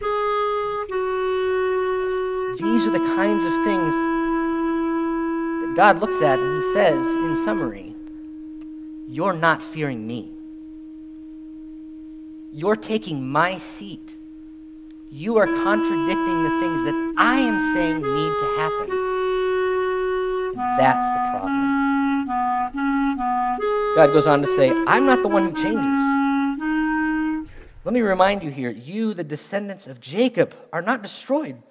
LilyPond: \new Staff \with { instrumentName = "clarinet" } { \time 4/4 \tempo 4 = 70 gis'4 fis'2 e'4~ | e'2. fis'4 | e'4 dis'2.~ | dis'1~ |
dis'2 e'2 | dis'4 gis'4 fis'2 | b4 cis'4 b8 cis'8 b8 gis'8~ | gis'8 fis'16 e'16 fis'8 e'16 dis'16 cis'4 dis'4 | }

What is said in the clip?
These are the kinds of things that God looks at and he says, in summary, You're not fearing me. You're taking my seat. You are contradicting the things that I am saying need to happen. And that's the problem. God goes on to say, I'm not the one who changes. Let me remind you here you, the descendants of Jacob, are not destroyed